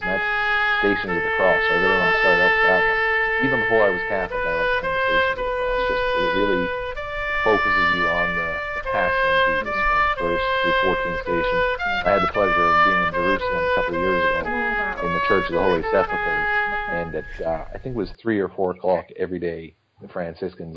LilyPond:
\new Staff \with { instrumentName = "oboe" } { \time 4/4 \tempo 4 = 112 gis'2 a'2~ | a'1 | b'4 c''4 b'2~ | b'4 d''2.~ |
d''8 c''4. d''4 c''4~ | c''4 b'4 f''8 e''8 d''4~ | d''8 c''8 b'4 c''4 gis'4 | cis''4 b'8 a'8 gis'2 | }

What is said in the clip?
and that's Stations of the Cross. So I really want to start out with that one. Even before I was Catholic, I loved praying the Stations of the Cross, just because it really it focuses you on the the passion of Jesus. Yeah. You know, the first through 14th station. Yeah. I had the pleasure of being in Jerusalem a couple of years ago oh, wow. in the Church of the Holy Sepulchre, okay. and at uh, I think it was three or four o'clock every day the Franciscans